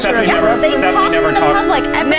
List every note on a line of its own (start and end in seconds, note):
0.00 1.09 C#4
0.00 2.13 E4
0.00 2.13 G#4
0.00 2.13 E5
1.09 2.13 D4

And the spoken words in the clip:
Stephanie never, reference. They Stephanie never to the talked. public every